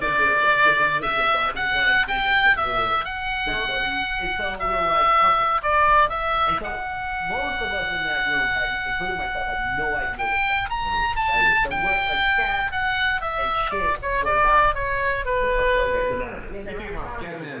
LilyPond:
\new Staff \with { instrumentName = "oboe" } { \time 4/4 \tempo 4 = 118 d''2 e''4 fis''4 | g''4 e''4 fis''2~ | fis''4 e''2 d''4 | e''4 fis''2.~ |
fis''1 | g''4 ais''4 a''4 g''4~ | g''4 fis''4 e''4 d''8 cis''8 | d''4 cis''4 b'2 | }